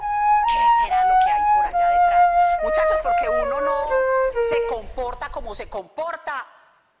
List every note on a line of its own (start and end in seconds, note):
0.00 0.43 G#5
0.43 0.86 A#5
0.88 1.25 F#5
1.25 1.69 G#5
1.72 2.58 F5
2.58 3.01 D#5
3.04 3.24 F5
3.24 3.43 D#5
3.43 3.86 C#5
3.89 4.32 C5
4.33 4.76 A#4